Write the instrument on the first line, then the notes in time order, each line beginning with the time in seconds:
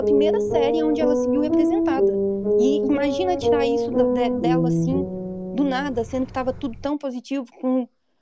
tuba
0.00 G#3
0.50 A#3
0.99 B3
1.48 E4
1.96 G3
2.43 G#3
2.93 C#4
3.42 A#3
3.93 B3
4.41 E3
4.91 F#3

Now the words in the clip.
a primeira série onde ela se viu representada. E imagina tirar isso de, dela assim, do nada, sendo que estava tudo tão positivo, com